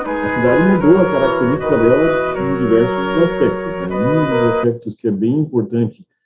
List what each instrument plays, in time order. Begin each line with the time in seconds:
0.00 bassoon G#3, clarinet D#4, oboe G#4, flute B4
0.44 clarinet F4
0.78 bassoon F#3, clarinet F#4, oboe A#4, flute C#5
1.17 bassoon E3
1.58 bassoon D#3, oboe B4, flute D#5
1.97 bassoon E3
2.34 bassoon F#3, oboe A#4, flute C#5
3.89 bassoon B3, oboe B4, flute D#5
4.29 bassoon A#3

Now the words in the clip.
A cidade mudou a característica dela em diversos aspectos. Né? Um dos aspectos que é bem importante,